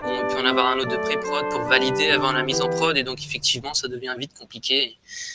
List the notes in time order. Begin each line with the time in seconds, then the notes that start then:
0.00 B3 D4 G4 D5
0.42 C4 E5
0.82 F#3 A3 A4 D5
1.23 D4 C5
1.65 G3 G4 B4
2.08 D3 A4
2.29 C4 F#4
2.47 E3 B3 E4 G4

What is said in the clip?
On peut en avoir un autre de pré-prod pour valider avant la mise en prod. Et donc, effectivement, ça devient vite compliqué.